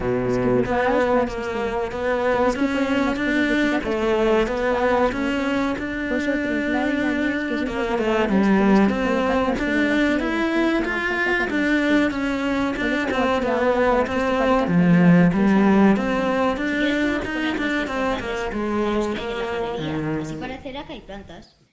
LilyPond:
\new Staff \with { instrumentName = "cello" } { \time 4/4 \tempo 4 = 94 b,4 b4 ais4 b4 | cis'4 d'4 a4 b4 | cis'4 d'2. | ais8 a8 g4 c'4 d'4 |
e'4 f'4 d'4 cis'4 | d'8 c'8 b4 c'4 f4 | g4 c'4 d'4 dis'8 d'8 | c'8 ais8 gis4 ais4 dis4 | }